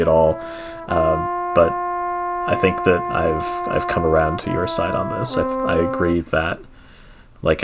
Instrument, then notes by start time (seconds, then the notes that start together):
trombone
0.00 E4
0.88 F4
4.42 E4
5.29 C4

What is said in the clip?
at all. Um, but I think that I've I've come around to your side on this. I, th- I agree that like